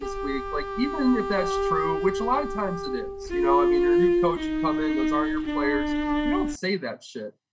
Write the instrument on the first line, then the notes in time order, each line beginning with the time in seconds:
viola
0.01 G4
3.30 F4
4.36 D#4
5.45 D4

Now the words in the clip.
this week. Like, even if that's true, which a lot of times it is, you know, I mean, you're a new coach, you come in, those aren't your players. You don't say that shit.